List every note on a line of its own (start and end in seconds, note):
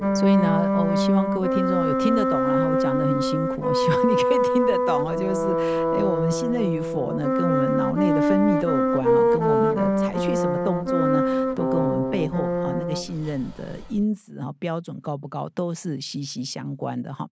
0.00 1.40 G3
1.40 3.57 C4
3.60 5.05 B3
5.05 7.21 E3
7.21 7.93 C4
7.94 8.64 D4
8.64 9.00 C4
9.03 9.38 A#3
9.38 9.74 A3
9.74 10.10 G3
10.12 10.84 F3
10.84 11.55 C4
11.55 12.27 C3
12.31 13.03 F3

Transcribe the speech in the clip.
所以呢，我希望各位听众有听得懂然后我讲的很辛苦，我 希望你可以听得懂哦。就是，哎，我们信任与否呢，跟我们脑内的分泌都有关哦，跟我们的采取什么动作呢，都跟我们背后啊那个信任的因子啊标准高不高，都是息息相关的哈。